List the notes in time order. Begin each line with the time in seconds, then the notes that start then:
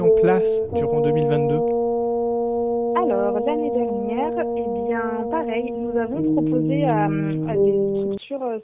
0.00 A3
0.72 A#3
6.14 D#3
7.52 G3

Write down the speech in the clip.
en place durant 2022 Alors, l'année dernière, eh bien, pareil, nous avons proposé à, à des structures